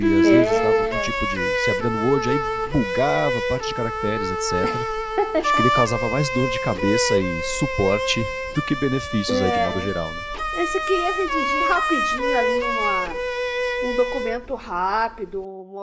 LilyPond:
\new Staff \with { instrumentName = "viola" } { \time 4/4 \tempo 4 = 133 e'4 a'4 cis''4 b'4 | a'2 b'2 | a'1 | d''4 c''2 b'4 |
c''2. d''4~ | d''2. dis''4~ | dis''4 cis''4 dis''4 b'4 | cis''4 b'2. | }